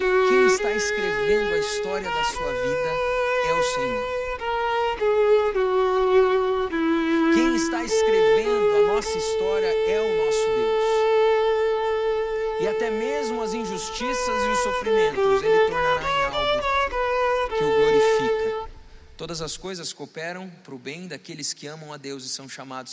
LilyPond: \new Staff \with { instrumentName = "violin" } { \time 4/4 \tempo 4 = 103 fis'4 gis'2~ gis'8 ais'8 | b'2.~ b'8 ais'8~ | ais'8 gis'4 fis'2 e'8~ | e'4. a'4 gis'4 a'8~ |
a'1~ | a'1 | b'4. a'8 g'8 a'8 b'8 cis''8 | d''8 cis''8 b'4 a'2 | }